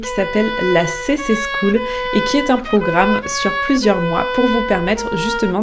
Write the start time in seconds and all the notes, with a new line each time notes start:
0.02 B4
1.17 C#5
1.74 B4
2.64 D#5
2.80 B4
3.22 C#5
3.81 B4
4.95 A#4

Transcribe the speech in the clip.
qui s'appelle la CC School et qui est un programme sur plusieurs mois pour vous permettre justement